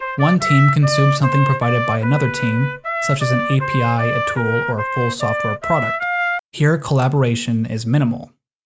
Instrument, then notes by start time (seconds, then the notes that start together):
trumpet
0.00 C5
0.18 D5
0.40 E5
0.81 D5
1.21 C5
1.60 D5
2.01 B4
2.84 E5
3.19 D5
3.59 C5
3.97 D5
4.35 A#4
4.77 C5
5.19 D5
5.62 E5
5.99 F5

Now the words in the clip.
One team consumes something provided by another team, such as an API, a tool, or a full software product. Here, collaboration is minimal.